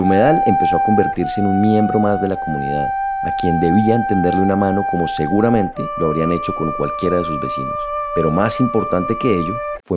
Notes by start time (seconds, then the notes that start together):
0.00 G5
1.16 F#5
2.28 G5
5.74 D5